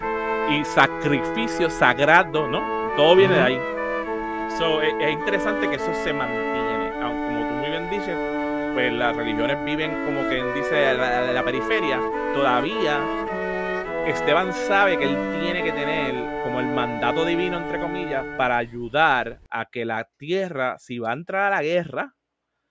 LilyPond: <<
  \new Staff \with { instrumentName = "trumpet" } { \time 4/4 \tempo 4 = 104 c''4 b'2. | cis''4 d''4 e''8 d''8 cis''4~ | cis''4 d''4 e''2 | fis''1~ |
fis''4 e''4 d''4 e''8 d''8 | cis''4 b'4 cis''4 dis''4 | e''4 fis''4 e''2 | fis''1 | }
  \new Staff \with { instrumentName = "flute" } { \time 4/4 a'4. gis'2~ gis'8 | a'2 b'4 a'4~ | a'4. gis'8 a'2~ | a'1~ |
a'2 b'2 | a'4. gis'8 a'2 | gis'4 b'2 a'4~ | a'1 | }
  \new Staff \with { instrumentName = "cello" } { \time 4/4 e'1~ | e'4 fis'4 e'2~ | e'4 d'4 cis'2 | d'1~ |
d'4 e'4 fis'4 e'4~ | e'4 d'4 e'4 fis'4 | b4 d'2 cis'4 | d'1 | }
  \new Staff \with { instrumentName = "bassoon" } { \time 4/4 a4 e2. | a4 gis8 fis8 gis4 a4~ | a4 b4 a2 | d'2 d2 |
d'4 cis'4 b8 a8 gis4 | a4 b4 a8 gis8 fis4 | e4 b4 g4 a4 | d1 | }
>>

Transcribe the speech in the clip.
Y sacrificio sagrado, ¿no? Todo viene de ahí. So, es, es, interesante que eso se mantiene. Aunque, como tú muy bien dices, pues las religiones viven como quien dice la, la periferia. Todavía Esteban sabe que él tiene que tener como el mandato divino, entre comillas, para ayudar a que la tierra, si va a entrar a la guerra,